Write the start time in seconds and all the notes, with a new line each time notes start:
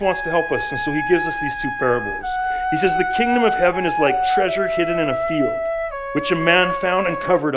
0.00 G#5
2.21 F#5
3.71 G#5
4.07 F#5
4.45 E5
5.91 C#5